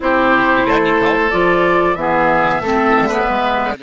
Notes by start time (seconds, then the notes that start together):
0.00 C4 E4 G4 C5
0.65 A3 A4
1.30 F3 F4 D5
1.95 E3 B3 G#4 E5
2.60 A3 C4 A4
3.08 B3 B4
3.29 G#3